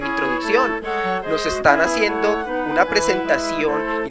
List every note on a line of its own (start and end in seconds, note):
0.00 0.20 C#4
0.00 0.82 E4
0.00 0.40 G#4
0.00 0.81 C#5
0.20 0.41 B3
0.40 0.81 A3
0.40 0.81 A4
0.81 1.01 G#3
0.81 1.23 A4
0.81 1.21 C#5
0.81 1.23 F#5
1.03 1.23 F#3
1.21 1.64 G#3
1.21 1.43 G#4
1.21 1.62 C5
1.21 1.63 D#5
1.45 1.64 F#4
1.64 1.82 C#4
1.64 2.44 E4
1.64 2.05 G#4
1.64 2.05 E5
1.82 2.03 B3
2.05 2.46 A3
2.05 2.45 C#5
2.05 2.84 F#5
2.44 2.86 B3
2.44 2.85 D#4
2.44 3.66 B4
2.84 3.23 E3
2.84 4.08 E4
2.84 3.04 G#5
3.05 3.24 F#5
3.23 3.64 G#3
3.23 3.65 E5
3.66 4.08 A3
3.66 4.07 A4
3.66 4.07 C5